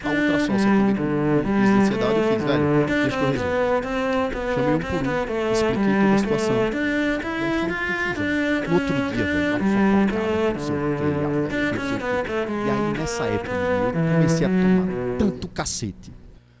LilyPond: \new Staff \with { instrumentName = "cello" } { \time 4/4 \tempo 4 = 125 d'4 g4 d4 g4 | a4 d4 d'8 c'8 b4 | c'4 b4 c'8 b8 a4 | g4 a4 d'4 e'4 |
f'4 d'4 cis'4 d'4 | g4 a4 d2 | d'8 cis'8 b8 a8 gis4 ais4 | b4 e4 fis4 b,4 | }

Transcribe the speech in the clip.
A outra sócia também com, com crise de ansiedade, eu fiz, velho, deixa que eu resolvo. Chamei um por um, expliquei toda a situação. E aí foi uma confusão. No outro dia, velho, a fofocada aqui não sei o quê, e a Que zeca aqui não sei o quê. E aí, nessa época, amigo, eu comecei a tomar tanto cacete.